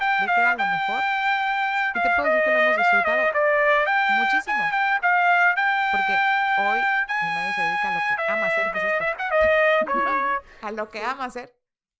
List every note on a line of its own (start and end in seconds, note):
0.00 0.27 G5
0.27 0.55 F5
0.58 1.94 G5
1.94 2.22 F5
2.23 2.77 D#5
2.77 3.04 F5
3.04 3.32 D#5
3.33 3.86 D5
3.86 4.41 G5
4.46 4.71 G#5
4.71 4.99 G5
5.02 5.56 F5
5.56 7.07 G5
7.07 8.17 G#5
8.17 8.73 E5
8.73 9.00 D#5
9.00 9.14 E5
9.18 9.30 F#5
9.30 9.86 D#5
9.87 10.42 C#5